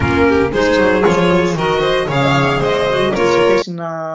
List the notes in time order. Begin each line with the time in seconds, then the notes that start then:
0.00 A#3 C#4 F4 A#4
0.28 G4
0.51 G#3 D#4 G#4 C5
0.77 F#3
1.01 F3 F4 C#5
1.55 D#3 F#4 A#4 D#5
1.80 C5
2.07 C#3 G#4 C#5 F5
2.59 G#3 C5 D#5
2.88 F#4
3.12 A#3 F4 A#4 C#5